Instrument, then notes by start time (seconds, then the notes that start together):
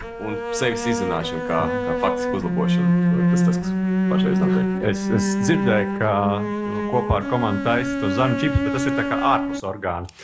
cello
0.01 A#3
1.21 B3
2.42 F3
3.61 F#3
4.80 G3
6.02 G#3
7.21 C#4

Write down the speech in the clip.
un sevis izzināšana kā, kā faktiski uzlabošana. Tas tas, kas pašreiz notiek. Es, es dzirdēju, ka kopā ar komandu taisa to zarnu čipus, bet tas ir tā kā ārpus orgāna.